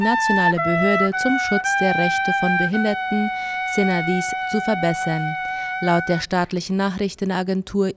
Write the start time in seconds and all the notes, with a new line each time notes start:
0.00 A5
0.56 E5
1.12 F#5
1.63 G5
2.72 F#5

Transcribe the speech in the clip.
nationale Behörde zum Schutz der Rechte von Behinderten, Senadis, zu verbessern. Laut der staatlichen Nachrichtenagentur